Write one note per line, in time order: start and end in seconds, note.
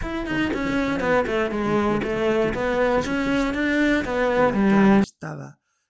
0.02 0.26 E4
0.26 0.51 D#4
0.53 0.99 C#4
0.99 1.25 B3
1.26 1.50 A3
1.50 2.01 G#3
2.03 2.53 A3
2.53 3.04 B3
3.04 3.53 C#4
3.53 4.04 D4
4.04 4.53 B3
4.53 5.04 G3